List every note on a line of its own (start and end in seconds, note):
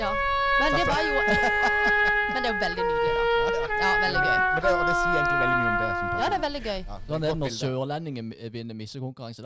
0.00 0.92 C#5
0.93 2.77 G#4
2.77 3.68 A#4
3.68 4.13 G#4
4.13 4.59 F#4
4.62 6.46 F4